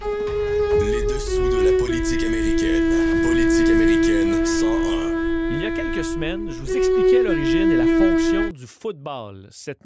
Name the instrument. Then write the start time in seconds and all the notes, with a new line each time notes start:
viola
0.01 G#4
1.27 F#4
1.88 E4
6.67 F#4
7.27 E4